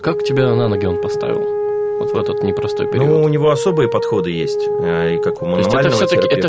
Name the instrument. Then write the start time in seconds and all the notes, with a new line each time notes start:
horn
0.00 G#4
3.23 A#4
4.30 G#4
5.38 C5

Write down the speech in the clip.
Как тебя на ноги он поставил? Вот в этот непростой период. Ну, у него особые подходы есть, э, и как у То есть это мануального все-таки,